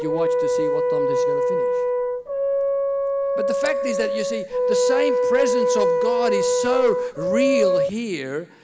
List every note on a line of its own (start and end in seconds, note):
0.00 2.25 B4
2.25 4.50 C#5
4.50 7.12 B4
7.15 7.89 C#5